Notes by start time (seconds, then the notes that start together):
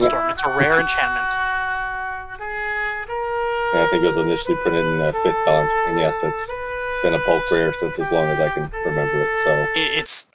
0.00 E4
0.36 F#4
2.38 G#4
3.08 A#4
4.45 B4
5.12 A4
6.48 B4
7.98 G4
8.72 A4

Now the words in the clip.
Yeah. Storm. It's a rare enchantment. yeah, I think it was initially put in uh, fifth dawn, and yes, it's been a bulk rare since as long as I can remember it. So I- It's